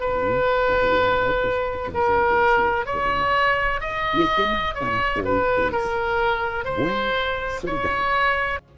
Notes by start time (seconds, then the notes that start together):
0.00 B4
1.93 A#4
2.85 C#5
3.80 D#5
4.74 C#5
5.24 B4
5.71 A#4
6.64 C5
7.66 C#5